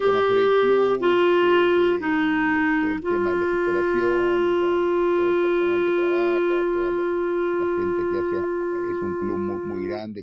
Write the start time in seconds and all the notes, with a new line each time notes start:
0.00 G4
1.00 F4
2.00 D#4
3.02 F4